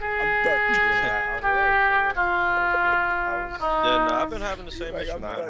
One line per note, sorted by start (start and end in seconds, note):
0.00 1.41 G#4
1.41 2.13 G4
2.15 3.58 F4
3.59 4.31 D#4